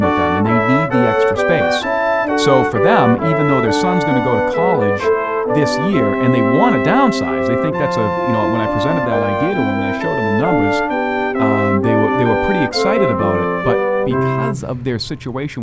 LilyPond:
<<
  \new Staff \with { instrumentName = "trumpet" } { \time 4/4 \tempo 4 = 132 d''4 e''4 fis''4 g''4 | a''4 fis''4 d''4 e''4 | fis''2 e''8 d''8 c''4 | d''4 e''2.~ |
e''4 a''2. | g''2 a''4 f''4 | g''4 e''4 d''4 g''4 | f''8 e''8 d''2 c''4 | }
  \new Staff \with { instrumentName = "horn" } { \time 4/4 a'2 cis''4 d''4 | e''4 a'4 b'4 a'4~ | a'4 b'2 a'4~ | a'8 g'2.~ g'8 |
c''2. d''4~ | d''4 c''8 ais'8 a'2 | g'1 | c''4 a'4 g'2 | }
  \new Staff \with { instrumentName = "trombone" } { \time 4/4 fis'4 e'4 a'4 g'8 fis'8 | e'4 fis'4 g'8 fis'8 e'4 | d'2 b4 e'4 | d'4 c'2. |
g'4 f'2.~ | f'4 e'2 d'4~ | d'4 c'4 d'2 | c'2 b4 e'4 | }
  \new Staff \with { instrumentName = "tuba" } { \time 4/4 d'4 cis'4 b8 a8 b4 | cis'4 d'4 g4 cis'4 | d'4 b4 gis4 a4 | b4 c'2.~ |
c'4 f4 f'8 e'8 d'8 c'8 | ais4 c'4 cis'4 d'4 | b4 c'2 b4 | a8 g8 f4 g4 c4 | }
>>